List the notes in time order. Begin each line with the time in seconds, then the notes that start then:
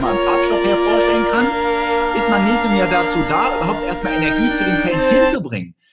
0.00 A#3 F4 A#4 C#5
0.49 D5
1.35 D4 F5
4.01 D#4 G5
4.47 D4
4.89 C4 C5 A5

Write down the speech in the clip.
mal im Farbstoff her vorstellen kann. Ist Magnesium ja dazu da, überhaupt erstmal Energie zu den Zellen hinzubringen.